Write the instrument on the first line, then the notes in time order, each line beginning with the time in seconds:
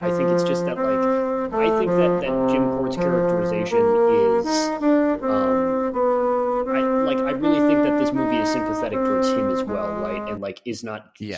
bassoon
0.01 F3
0.74 C4
1.51 A3
1.85 F3
2.24 C3
2.96 F3
3.69 A#3
4.43 D#4
4.80 D4
5.21 C4
5.93 B3
6.64 C4
7.41 D4
8.13 D#4
8.92 C4
9.66 G#3